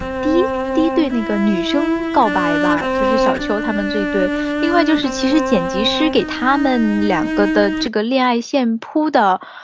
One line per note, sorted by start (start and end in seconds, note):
0.00 1.10 C4
1.10 2.22 E4
2.23 2.79 D4
2.80 3.36 C4
3.37 5.03 D4
5.03 6.15 C4
6.18 7.86 D#4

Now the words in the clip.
第一第一对那个女生告白吧，就是小秋他们这一对。另外就是其实剪辑师给他们两个的这个恋爱线铺的